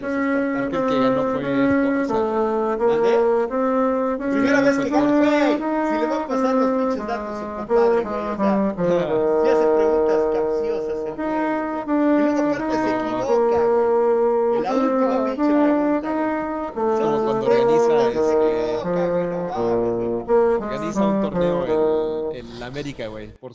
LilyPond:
\new Staff \with { instrumentName = "bassoon" } { \time 4/4 \tempo 4 = 86 cis'4 c'4 cis'4 a4 | ais4 c'4 cis'4 d'4 | dis'4 c'4 gis4 ais8 gis8 | g8 f8 dis2. |
dis'4 d'4 dis'4 ais4~ | ais4 c'4 d'4 dis'4 | a4 ais4 dis4 f4 | ais,4 ais8 gis8 g8 f8 dis4 | }